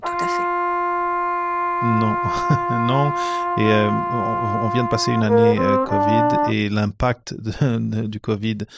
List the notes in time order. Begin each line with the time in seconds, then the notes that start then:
0.03 F4
5.25 A#3
5.55 C4
5.89 D4